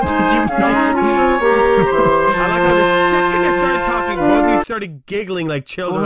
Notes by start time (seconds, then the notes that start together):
0.00 G#3 D#4 C5 G#5
0.47 C#4 G#4 F5
0.72 D#4 A#5
0.92 F4 C#5 G#5
1.15 C4
1.39 A#3 G4 A#5
1.85 E3 C5 C6
2.33 F3 F4 A5
3.71 F4
4.15 D4 B4 F5
4.42 A4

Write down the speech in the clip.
Did you? Duh. Did you I like how the second I started talking, both of you started giggling like children.